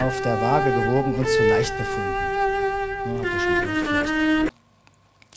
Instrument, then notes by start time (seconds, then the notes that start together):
cello
0.00 G4
1.23 A4
1.63 G4
3.23 F4
3.65 D#4
3.85 D4
4.04 D#4